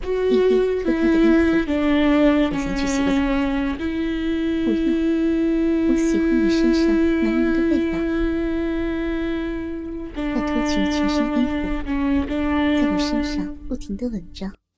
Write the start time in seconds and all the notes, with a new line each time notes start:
0.03 F#4
0.85 E4
1.67 D4
2.51 C#4
3.79 E4
10.15 D4
11.85 C#4
12.28 D4